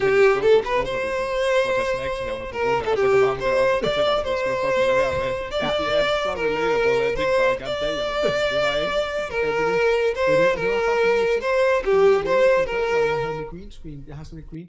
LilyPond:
\new Staff \with { instrumentName = "violin" } { \time 4/4 \tempo 4 = 142 g'4 a'8 b'8 c''2~ | c''2 ais'8. a'16 g'4 | c''4 d''4 c''2~ | c''4 d''2 ais'4~ |
ais'4 c''4 d''2~ | d''2 ais'2 | c''4 ais'2 c''4 | g'4 c''4 ais'2 | }